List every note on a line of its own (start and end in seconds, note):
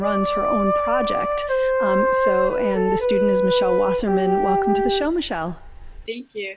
0.00 1.48 D5
1.48 2.50 C5
2.50 2.75 B4
2.75 3.00 A4
3.00 4.02 B4
4.05 5.07 G4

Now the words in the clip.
runs her own project. Um, so, and the student is Michelle Wasserman. Welcome to the show, Michelle. Thank you.